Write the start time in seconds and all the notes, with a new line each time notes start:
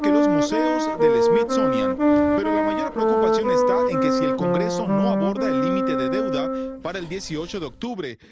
0.00 D4
0.49 D#4
0.97 A#3
1.46 C4
1.97 D4
2.42 D#4
2.95 A3
3.41 B3
3.90 C4
4.38 F3
4.85 G3
5.34 C4